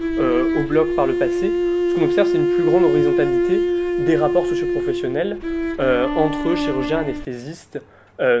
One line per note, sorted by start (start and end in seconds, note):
0.00 0.70 E4
0.70 5.40 F4
5.42 5.78 E4
5.79 7.23 D4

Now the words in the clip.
euh, au bloc par le passé, ce qu'on observe, c'est une plus grande horizontalité des rapports socioprofessionnels euh, entre chirurgiens, anesthésistes